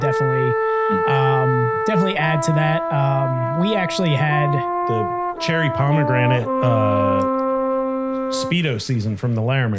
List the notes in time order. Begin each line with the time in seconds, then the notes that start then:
0.00 A4
2.18 E4
4.29 F4
5.36 E4
5.87 D4
6.41 C4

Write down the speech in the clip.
definitely um, definitely add to that. Um, we actually had The cherry pomegranate uh, speedo season from the Larimer.